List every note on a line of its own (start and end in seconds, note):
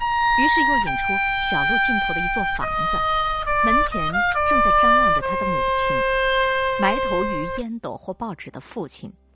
0.00 0.86 A#5
0.86 2.60 G5
2.60 3.45 D#5
3.45 3.89 D5
3.91 4.12 D#5
4.12 4.34 F5
4.34 5.21 D5
5.21 7.60 C5